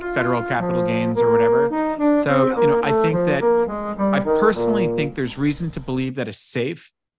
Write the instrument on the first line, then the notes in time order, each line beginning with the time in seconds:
bassoon
0.00 F4
0.58 F3
1.14 A#3
1.70 D#4
1.98 D4
2.26 C4
2.55 A#3
2.84 A3
3.11 F3
3.40 A#3
3.67 G#3
3.97 G3
4.23 D#3
4.53 A#2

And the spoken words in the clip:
federal capital gains or whatever. So Yeah. you know, I think that I personally think there's reason to believe that a safe